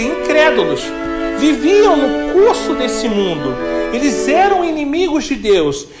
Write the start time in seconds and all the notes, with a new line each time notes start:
0.00 B3 F#4 B4 D5
0.77 C#4 E4 A4 E5
1.58 D4 F#5
2.36 A3 C#4 E5
3.17 B3 D4 D5
3.57 E4 G#4
3.97 A3 F#4 A4